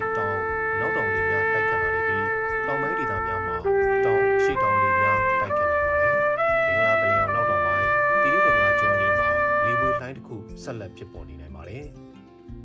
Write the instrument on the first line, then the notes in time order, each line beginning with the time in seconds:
trumpet
0.00 A4
3.64 G4
4.55 C5
5.48 D5
6.37 E5
7.27 D5